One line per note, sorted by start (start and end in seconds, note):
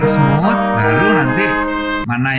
0.00 0.41 D#3
0.00 0.40 G3
0.00 0.41 A#3
0.00 0.41 D#4
0.40 0.81 G3
0.40 0.81 A#3
0.40 0.83 D#4
0.40 1.23 A#4
0.81 1.22 D#3
0.81 2.04 D#4
0.81 1.24 G4
1.23 2.04 G#3
1.23 1.66 G#4
1.23 2.04 C5
1.66 2.04 C5